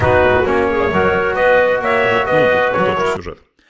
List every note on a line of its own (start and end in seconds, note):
0.00 0.44 B3
0.00 0.44 D#4
0.00 0.69 F#4
0.00 0.47 B4
0.45 0.91 A#3
0.45 0.90 C#4
0.45 1.34 C#5
0.70 0.91 G#4
0.91 1.35 F#3
0.91 2.96 F#4
0.91 1.34 A#4
1.34 1.81 B3
1.34 1.80 B4
1.34 1.80 D#5
1.81 2.26 A#3
1.81 2.27 C#5
1.81 2.26 E5
2.26 2.72 B3
2.26 2.95 B4
2.26 2.71 D#5
2.72 3.17 F#3
2.72 3.17 C#5
2.96 3.17 E4
2.96 3.17 A#4